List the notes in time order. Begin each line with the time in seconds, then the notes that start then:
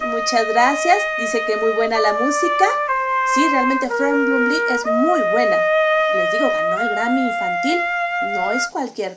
0.00 D#5
1.94 D5
2.88 C5
3.89 A#4
4.83 D#5
6.77 F5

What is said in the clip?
muchas gracias. Dice que muy buena la música. Sí, realmente From Bloomley es muy buena. Les digo, ganó el Grammy infantil. No es cualquier